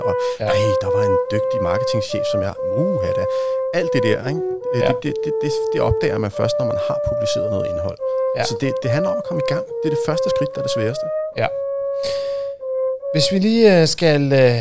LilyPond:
\new Staff \with { instrumentName = "horn" } { \time 4/4 \tempo 4 = 143 b'4 c''4 b'4 c''4~ | c''4 d''4 c''2~ | c''4 b'4 fis'4 b'4 | a'2. d''4~ |
d''2. c''4 | ais'8 c''8 d''4 c''4 ais'4 | c''4 cis''4 dis''4 cis''4~ | cis''2 c''4 cis''4 | }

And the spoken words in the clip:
Og Ja. ja. hey, der var en dygtig marketingchef, som jeg... Muha da. Alt det der, ikke? Øh, Ja. Det, det, det, det, det opdager man først, når man har publiceret noget indhold. Ja. Så det, det handler om at komme i gang. Det er det første skridt, der er det sværeste. Ja. Hvis vi lige øh, skal øh,